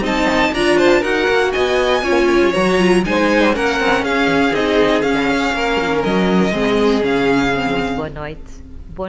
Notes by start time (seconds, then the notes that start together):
0.00 C4 D#4 D#5 A5
0.53 D4 F4 D5 A#5
0.78 C5 A5
1.00 D#4 F#4 A#4 F#5
1.28 A#3
1.52 B3 D#5 G#5
2.02 C#4 F4 C#5
2.53 F#3 F#4 A#5
2.78 F4
3.04 G#3 D#4 C5 G#5
3.53 A#3 C#4 A#4 F#5
3.79 C4
4.02 C#4 G#4 F5
4.53 C4 D#4 D#5
5.01 C#4 F5
5.53 A#3 A#4
6.04 F#3 D#5
6.51 G#3 C4 G#4
7.01 C#3 C#4 F5
7.54 C4